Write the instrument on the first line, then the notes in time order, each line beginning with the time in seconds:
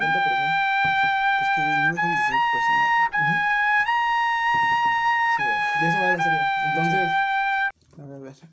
trumpet
0.00 G5
1.95 G#5
2.31 A#5
3.12 G#5
3.85 A#5
5.38 G#5
6.18 G5